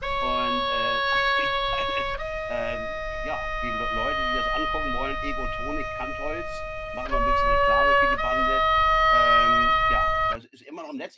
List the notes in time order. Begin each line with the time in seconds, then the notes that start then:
0.01 C#5
2.18 D#5
7.10 C#5
8.17 D#5